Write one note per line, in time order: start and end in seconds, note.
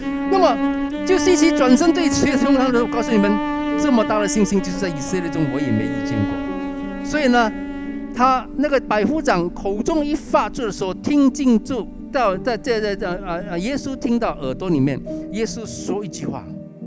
0.00 0.91 C#4
0.91 1.82 D4
1.83 2.72 C#4
2.72 4.54 D4
4.55 8.18 C#4
8.18 14.54 D4